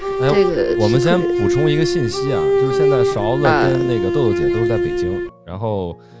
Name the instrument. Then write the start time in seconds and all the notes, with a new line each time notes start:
viola
0.00 G4
0.55 F4
2.12 G4
3.18 F4